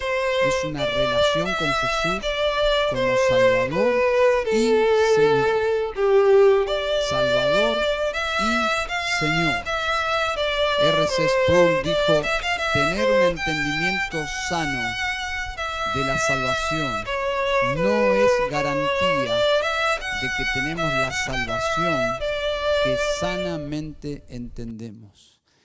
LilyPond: \new Staff \with { instrumentName = "violin" } { \time 4/4 \tempo 4 = 81 c''4 d''4 e''4 d''4 | c''4 b'4 a'2 | g'4 d''2 e''4 | f''4 e''4 d''4 c''4 |
d''8 e''16 f''16 e''8 c''8 g''4 fis''4~ | fis''4 e''2 cis''4 | b'4 cis''4 d''8 e''8 fis''4 | e''8 fis''16 g''16 e''4 d''2 | }